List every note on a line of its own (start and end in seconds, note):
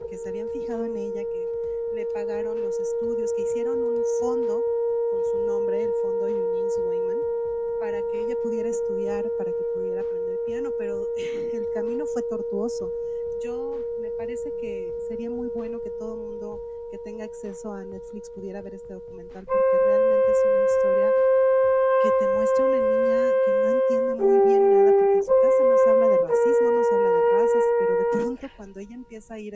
0.00 19.47 A#4
19.47 24.19 C5
24.19 25.24 G4
25.27 26.29 C5
26.29 28.39 A#4